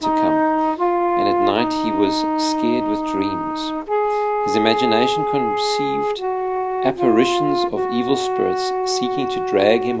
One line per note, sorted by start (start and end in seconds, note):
0.01 0.76 D#4
0.76 1.53 F4
1.53 3.84 D#4
3.86 6.16 G#4
6.16 6.93 F#4
6.93 7.70 F4
7.71 9.98 F#4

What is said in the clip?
to come, and at night he was scared with dreams. His imagination conceived apparitions of evil spirits seeking to drag him